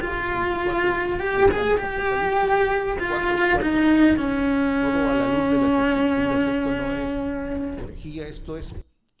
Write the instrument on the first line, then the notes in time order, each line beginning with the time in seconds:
cello
0.00 F4
1.19 G4
1.51 G#4
1.77 G4
2.99 F4
3.61 D#4
4.17 C#4